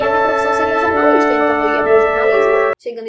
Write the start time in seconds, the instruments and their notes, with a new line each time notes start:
0.00 tuba C#4, trombone A4, horn E5, trumpet A5
0.90 tuba D4, trumpet F#5
1.39 horn D5
1.83 tuba A3, trumpet E5
2.31 trombone G4, horn C#5